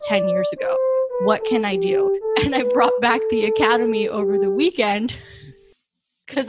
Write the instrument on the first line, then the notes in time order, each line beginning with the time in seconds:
horn
0.00 D5
0.56 C5
1.09 B4
1.38 A4
1.67 G4
2.20 A4
2.49 B4
3.06 A4
4.15 G4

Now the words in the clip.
10 years ago? What can I do? And I brought back the academy over the weekend because